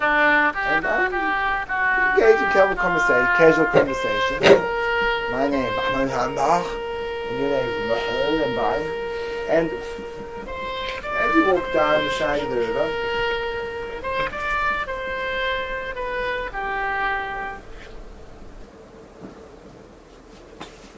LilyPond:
\new Staff \with { instrumentName = "oboe" } { \time 4/4 \tempo 4 = 109 d'4 g'8 fis'8 g'4 fis'4 | g'4 f'2 c''4 | ais'2 c''4 ais'4~ | ais'1~ |
ais'2. c''4 | d''4 c''4. ais'4.~ | ais'4. c''8 d''4 c''4~ | c''4 b'4 g'2 | }